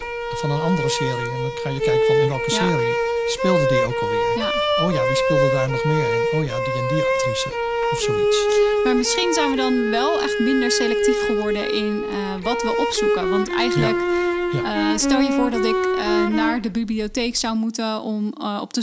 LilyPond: \new Staff \with { instrumentName = "violin" } { \time 4/4 \tempo 4 = 116 ais'2.~ ais'8 a'8~ | a'8 ais'2 c''4 ais'8~ | ais'8 d''4 c''4. ais'4~ | ais'8 c''2 ais'4 gis'8~ |
gis'4. ais'4 gis'4.~ | gis'1 | ais'4 gis'8 fis'8 f'2~ | f'8 dis'8 cis'4 fis'4 f'8 dis'8 | }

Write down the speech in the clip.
van een andere serie. En dan ga je kijken van in welke Ja. serie speelde die ook alweer. Ja. Oh ja, wie speelde daar nog meer in? Oh ja, die en die actrice of zoiets. Maar misschien zijn we dan wel echt minder selectief geworden in eh, wat we opzoeken. Want eigenlijk, Ja. eh, stel je voor dat ik eh, naar de bibliotheek zou moeten om op te